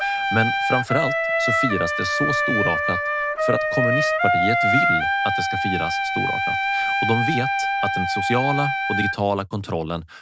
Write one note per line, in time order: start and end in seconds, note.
0.00 0.83 G5
0.88 1.69 E5
1.69 3.36 D5
3.36 4.19 D#5
4.19 5.00 F5
5.00 9.17 G5